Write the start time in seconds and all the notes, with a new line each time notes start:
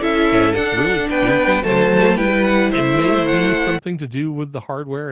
0.00 C#4 E4 A4 E5
0.53 D4 F#5
1.09 B3 B4 G5
1.62 F#3 A3 C5 A5
2.16 G3 E4 B4 G5
2.44 F#5
2.70 A3 C5 E5
3.26 F#5